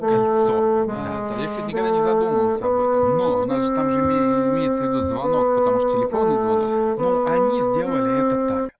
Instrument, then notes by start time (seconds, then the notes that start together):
bassoon
0.00 A3
0.86 G#3
1.72 A3
2.60 B3
3.46 C4
5.21 B3
6.10 A3
6.96 B3
7.83 C4